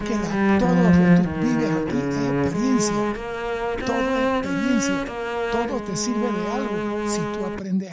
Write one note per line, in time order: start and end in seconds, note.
0.00 0.30 G#3
0.30 0.61 G3
0.63 1.24 F3
1.24 1.87 D#3
1.91 2.52 C#3
2.52 3.15 G#3
3.15 3.78 A#3
3.81 4.44 C4
4.44 5.06 C#4
5.06 5.68 A#3
5.68 7.58 G#3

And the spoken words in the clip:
que la, todo lo que tú vives aquí es experiencia. Todo es experiencia. Todo te sirve de algo si tú aprendes